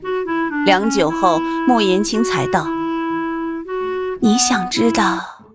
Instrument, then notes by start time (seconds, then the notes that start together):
clarinet
0.02 F#4
0.25 E4
0.50 D4
0.78 C#4
1.06 E4
2.10 F#4
2.60 E4
3.64 F#4
4.20 B3
4.73 E4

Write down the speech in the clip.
良久后，穆言青才道：“你想知道